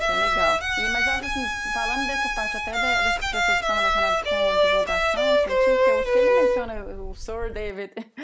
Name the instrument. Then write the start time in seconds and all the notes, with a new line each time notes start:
violin
0.00 E5
0.61 F#5
1.22 G#5
2.72 F5
3.21 G5
3.33 F5
3.61 E5
4.25 D5
4.87 E5
5.16 D5
5.48 C5
6.05 B4